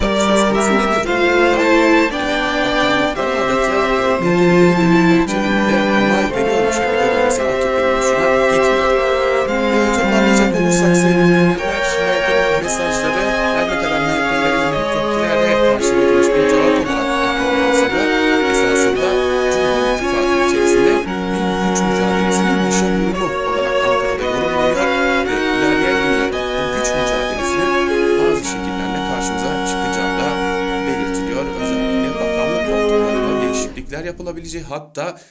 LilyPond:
<<
  \new Staff \with { instrumentName = "violin" } { \time 4/4 \tempo 4 = 57 d''8 e''8 f''8 a''8 g''4 e''4 | a''4 g''4 f''4 e''4~ | e''4 f''4 gis''4 g''4 | gis''4 f''4 dis''4 cis''4 |
fis''2 gis''2 | fis''2 cis''4 dis''8 f''8 | fis''4 gis''2 fis''4~ | fis''2 dis''2 | }
  \new Staff \with { instrumentName = "violin" } { \time 4/4 ais'4 c''4 d''4 c''4~ | c''4 b'4 c''2~ | c''2. cis''4 | dis''4. cis''4 c''8 gis'4 |
cis''8 b'8 ais'4 dis''4 cis''8 gis'8 | ais'2 cis''4 b'4 | ais'4 dis''4 cis''8 gis'8 ais'4~ | ais'2. gis'8 fis'8 | }
  \new Staff \with { instrumentName = "viola" } { \time 4/4 g'4 f'8 e'8 d'4 g'4 | f'8 e'8 d'4 a'4 g'4~ | g'4 c'4 f'4 ais'4 | gis'2. f'8 dis'8 |
cis'4 fis'2 f'4 | cis'2 fis'2~ | fis'2 f'4 cis'4~ | cis'2 c'8 ais8 c'4 | }
  \new Staff \with { instrumentName = "cello" } { \time 4/4 g4 a4 b4 c'4 | f4 g4 a8 b8 c'4~ | c'8 ais8 gis8 g8 f4 ais4 | c'4 cis'4 gis4 cis'8 c'8 |
ais4 dis'8 cis'8 b4 cis'4 | fis2 ais4 b8 cis'8 | dis'8 cis'8 b4 cis'4 fis4~ | fis2. gis4 | }
>>